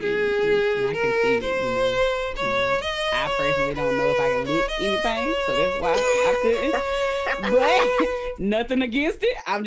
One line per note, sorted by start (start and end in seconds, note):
0.00 0.93 G#4
0.93 1.40 A#4
1.41 2.34 C5
2.36 2.81 C#5
2.81 3.24 D#5
3.24 3.71 C#5
3.75 4.45 B4
4.45 4.68 C#5
4.68 5.14 D#5
5.15 5.81 C#5
5.81 6.51 B4
6.53 7.44 C#5
7.44 8.37 B4